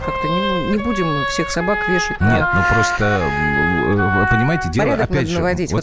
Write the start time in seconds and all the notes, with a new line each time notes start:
0.00 C5
0.77 C#5
1.58 G#4
2.20 F#4
2.39 F4
2.99 F#4
3.19 G#4
3.97 F#4